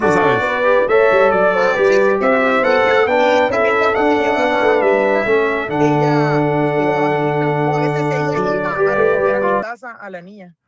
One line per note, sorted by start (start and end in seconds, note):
0.00 0.21 D4
0.00 0.64 F#4
0.00 0.45 A4
0.00 0.88 D5
0.21 0.40 C#4
0.40 0.83 B3
0.46 0.89 B4
0.64 0.86 G4
0.87 1.08 A3
0.87 1.75 A4
0.87 1.32 C#5
0.87 1.31 E5
1.11 1.32 G3
1.31 1.76 F#3
1.31 2.18 D5
1.31 1.53 D5
1.53 1.73 C5
1.73 2.20 G3
1.73 2.62 G4
1.73 2.17 B4
2.20 2.61 C4
2.20 3.07 C5
2.20 2.64 E5
2.61 2.83 B3
2.61 3.06 A4
2.61 3.07 F#5
2.85 3.05 A3
3.05 3.49 B3
3.05 3.50 D4
3.05 3.50 B4
3.05 3.51 G5
3.50 3.93 C#4
3.50 3.93 E4
3.50 4.38 A4
3.50 3.95 E5
3.93 5.24 D4
3.93 4.17 D4
3.93 4.81 F#5
4.17 4.36 C#4
4.36 4.58 B3
4.36 5.26 B4
4.61 4.81 A3
4.81 5.25 G3
4.81 5.69 E5
5.25 5.69 A3
5.25 5.68 C#4
5.25 8.77 A4
5.68 8.31 D3
5.68 8.75 D4
5.68 8.32 F#5
8.34 8.76 F#3
8.34 9.63 D5
8.76 8.96 G3
8.76 9.42 G4
8.76 9.63 B4
8.96 9.17 A3
9.18 9.61 G3
9.42 9.63 F4